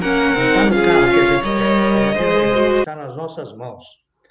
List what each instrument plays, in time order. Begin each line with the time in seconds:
0.00 cello A#3, viola C#4, violin A#4 F#5
0.33 cello C4, viola D#4
0.68 cello C#4, viola F4, violin G#4 F5
1.10 violin C#5
1.43 cello G3, viola A#4, violin D#5
2.14 cello G#3, viola G#4, violin C5
2.53 viola F#4